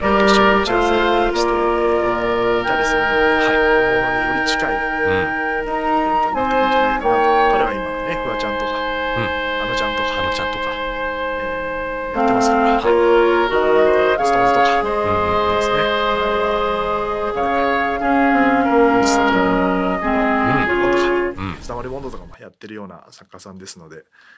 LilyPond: <<
  \new Staff \with { instrumentName = "flute" } { \time 4/4 \tempo 4 = 90 d''4 f''4 d''2 | g''1~ | g''8 ais''4 gis''4 g''4 gis''8~ | gis''1~ |
gis''2~ gis''16 f''4 cis''8.~ | cis''16 dis''4 f''4 dis''4.~ dis''16~ | dis''2 f''2~ | f''4 dis''2 cis''4 | }
  \new Staff \with { instrumentName = "oboe" } { \time 4/4 ais'4 c''4 ais'2~ | ais'1~ | ais'4. c''4 cis''4 c''8~ | c''1~ |
c''2.~ c''16 ais'8.~ | ais'8. c''8 cis''4 c''4.~ c''16~ | c''2 cis''4 gis'4 | ais'2 gis'2 | }
  \new Staff \with { instrumentName = "clarinet" } { \time 4/4 g'4 f'2. | dis'1~ | dis'1~ | dis'1~ |
dis'2~ dis'16 c'4 f'8.~ | f'16 fis'4 gis'2~ gis'8.~ | gis'2. cis'4~ | cis'2 c'4 f'4 | }
  \new Staff \with { instrumentName = "bassoon" } { \time 4/4 g4 a4 ais4 ais,4 | dis1~ | dis8 dis'4 c'4 ais4 gis8~ | gis1~ |
gis2~ gis16 a4 ais8.~ | ais16 dis4 cis4 gis4.~ gis16~ | gis2 cis4 cis'8 c'8 | ais8 gis8 fis4 gis4 cis4 | }
>>